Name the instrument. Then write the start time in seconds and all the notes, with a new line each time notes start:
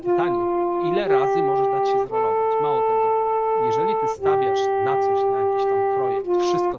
saxophone
0.00 F4
1.02 G4
2.09 A4
4.17 G4
6.22 F4